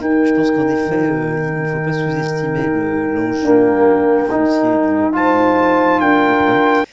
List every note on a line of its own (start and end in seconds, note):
0.00 0.85 D#4
0.00 3.43 D#4
0.00 5.15 A#4
0.00 5.15 G5
0.85 2.57 D#3
2.58 3.41 D#4
3.41 4.29 A#3
3.41 4.27 D4
4.30 5.12 D#4
4.30 6.00 D#4
5.12 6.84 F4
5.12 6.01 C5
5.12 6.00 A5
6.00 6.84 D4
6.00 6.84 A#4
6.00 6.84 G5